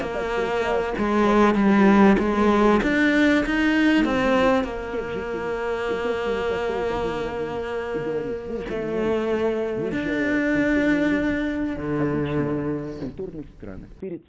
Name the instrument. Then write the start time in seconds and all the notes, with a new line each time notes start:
cello
0.00 A#3
0.98 G#3
1.54 G3
2.18 G#3
2.82 D4
3.45 D#4
4.04 C4
4.63 A#3
8.69 A3
9.92 D4
11.76 D3